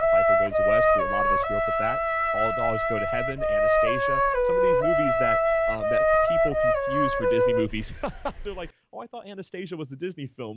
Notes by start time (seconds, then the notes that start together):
0.00 E5
0.51 D#5
0.98 C#5
1.42 E5
3.38 D#5
3.86 C#5
4.34 B4
4.81 E5
5.79 D#5
6.26 E5
6.51 D#5
6.74 C#5
7.20 B4